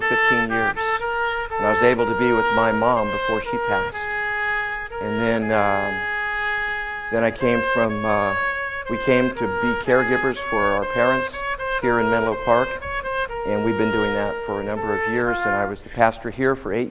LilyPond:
\new Staff \with { instrumentName = "oboe" } { \time 4/4 \tempo 4 = 122 a'4 g'8 a'8 ais'4 a'4 | ais'2 c''4 ais'4 | gis'2 ais'4 gis'4~ | gis'2. c''4 |
cis''2 c''4 ais'4 | gis'4 cis''4 c''4 cis''8 c''8 | ais'4 c''4 cis''8 c''8 ais'4~ | ais'2 a'4 f'4 | }